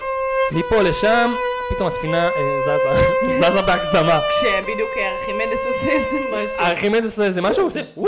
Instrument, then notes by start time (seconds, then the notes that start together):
violin
0.00 C5
0.52 B4
2.05 C5
3.59 D5
4.64 C5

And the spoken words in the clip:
מפה לשם, פתאום הספינה אה, זזה, זזה בהגזמה. כשבדיוק ארכימדס עושה איזה משהו. ארכימדס עושה איזה משהו, הוא עושה.